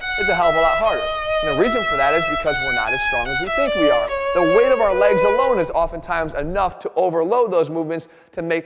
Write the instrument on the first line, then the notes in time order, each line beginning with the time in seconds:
violin
0.00 F#5
0.42 E5
0.84 D#5
1.64 E5
2.46 F#5
2.86 G#5
3.25 F#5
3.46 E5
3.66 D5
4.08 C#5
4.88 B4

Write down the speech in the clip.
it's a hell of a lot harder. And the reason for that is because we're not as strong as we think we are. The weight of our legs alone is oftentimes enough to overload those movements to make